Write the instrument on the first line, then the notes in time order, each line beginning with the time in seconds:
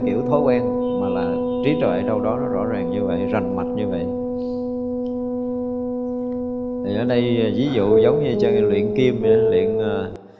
tuba
0.00 B3
7.87 A3
8.31 G#3
9.21 A3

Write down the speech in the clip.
kiểu thói quen Mà là trí tuệ đâu đó nó rõ ràng như vậy, rành mạch như vậy thì ở đây à, ví dụ giống như cho luyện kim vậy luyện à,